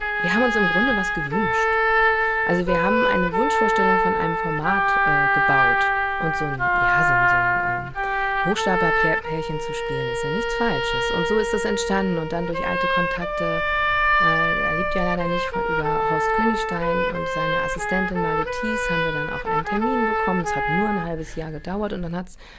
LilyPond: \new Staff \with { instrumentName = "oboe" } { \time 4/4 \tempo 4 = 91 gis'2 a'2 | b'4 a'2 g'4~ | g'2 f'2 | g'4 a'4 ais'2~ |
ais'2. c''4 | d''2. c''8 ais'8 | a'4. b'8 c''4 gis'8 a'8 | b'4. a'16 gis'16 a'4 gis'4 | }